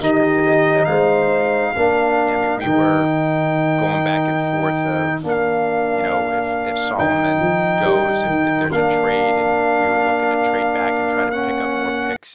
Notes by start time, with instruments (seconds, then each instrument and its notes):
0.00 tuba D#3, trombone D#4, horn G4, trumpet D#5
0.85 tuba G#3, horn C5, trumpet F5
1.74 tuba A#3, trombone D4, horn A#4
2.60 tuba D#3, trombone D#4, trumpet G5
5.21 tuba A#3, trombone D4
5.28 trumpet F5
6.95 tuba D#3, trombone D#4, trumpet G5
7.39 tuba F3
7.84 tuba G3
8.25 tuba D#3
8.71 tuba A#3, trombone D4, trumpet F5
11.31 trombone C#4, trumpet F#5